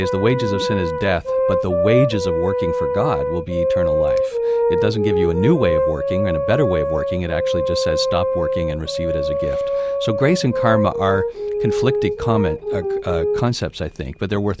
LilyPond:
\new Staff \with { instrumentName = "horn" } { \time 4/4 \tempo 4 = 143 b'2. c''4 | d''4 b'2.~ | b'16 c''2 ais'4. gis'16~ | gis'8. ais'8 c''4 cis''4.~ cis''16~ |
cis''4~ cis''16 c''2~ c''8.~ | c''4 cis''2.~ | cis''4 c''4 ais'4 gis'4~ | gis'4 ais'4 gis'8 g'8 gis'4 | }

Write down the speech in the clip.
is the wages of sin is death, but the wages of working for God will be eternal life. It doesn't give you a new way of working and a better way of working. It actually just says stop working and receive it as a gift. So grace and karma are conflicting comment, uh, uh, concepts, I think, but they're worth